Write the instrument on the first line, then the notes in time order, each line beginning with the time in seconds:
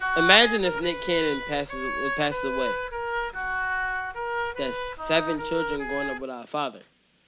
oboe
0.00 F#4
0.39 G#4
0.62 A#4
0.82 B4
1.69 C#5
2.30 B4
2.91 A#4
3.33 F#4
4.14 A#4
4.54 B4
4.97 D#4
5.37 A#4
5.78 G#4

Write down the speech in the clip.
imagine if Nick Cannon passes passes away. That's seven children growing up without a father.